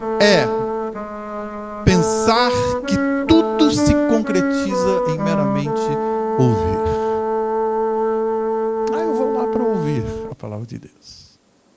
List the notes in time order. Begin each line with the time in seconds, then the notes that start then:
0.00 A3
0.94 G#3
1.87 A3
2.34 B3
2.81 C#4
3.26 A3
3.75 D4
4.23 C#4
4.68 B3
5.17 G3
5.63 A3